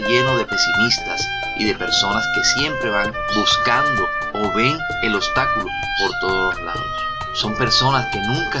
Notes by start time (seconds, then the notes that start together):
0.00 C5
0.48 F5
0.89 G5
1.79 F5
2.67 C5
3.13 D5
4.33 E5
4.78 F5
5.20 D5
5.65 G5
6.11 F5
6.55 D#5
7.46 D5
7.91 G5